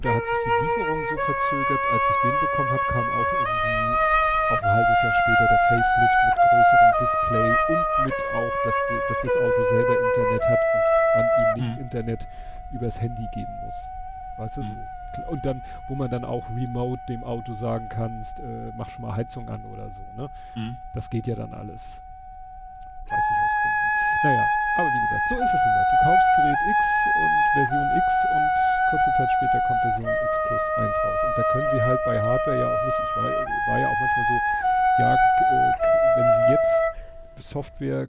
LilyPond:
\new Staff \with { instrumentName = "flute" } { \time 4/4 \tempo 4 = 52 ais'4 cis''2 dis''4 | f''4 fis''8 f''8 dis''4 cis''4 | b'4 e''4 fis''2~ | fis''1~ |
fis''1 | gis''2 fis''4 gis''4 | fis''2 dis''2~ | dis''4 gis''4 fis''4 e''4 | }